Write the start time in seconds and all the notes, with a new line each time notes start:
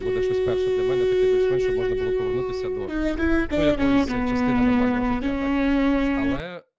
0.01 F#4
2.88 D#4
3.17 E4
3.50 D4
3.78 C#4
4.07 B3
5.22 C#4